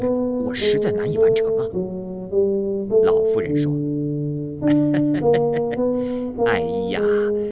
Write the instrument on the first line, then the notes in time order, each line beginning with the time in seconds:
tuba
0.00 B3
0.60 G#3
1.14 A3
1.73 F#3
2.31 G3
2.89 A3
3.46 D3
4.61 D4
5.21 A#3
5.76 B3
6.37 A#3
6.95 G#3